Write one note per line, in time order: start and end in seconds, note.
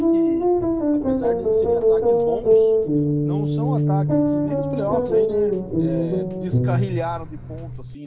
0.00 0.40 E4
0.40 0.61 F4
0.61 0.80 E4
0.80 1.00 D4
1.04 1.22 C4
1.22 1.42 A#3
1.43 1.63 A3
1.64 1.80 A#3
1.80 2.01 A3
2.01 2.42 A#3
2.44 2.85 A3
2.85 4.08 D3
4.09 4.47 D4
4.47 4.88 C#4
4.90 5.09 B3
5.09 5.28 A3
5.28 5.48 G#3
5.49 5.69 F#3
5.72 6.09 E3
6.09 6.50 F#3
6.51 6.92 B2